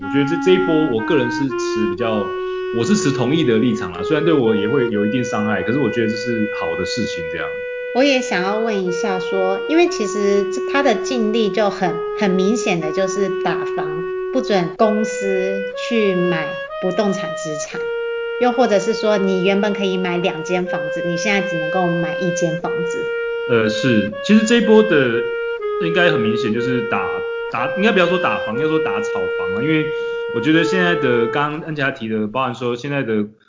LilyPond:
\new Staff \with { instrumentName = "clarinet" } { \time 4/4 \tempo 4 = 61 cis'4 dis'8 f'8 fis'2 | gis'8 ais'8 b'2.~ | b'4 ais'4 fis'2 | gis'4 fis'2 b'4 |
cis''4 dis''4 ais'2~ | ais'4 c''2 ais'4 | c''8 cis''8 c''8 ais'8 gis'4 ais'4 | c''4 ais'2 a'4 | }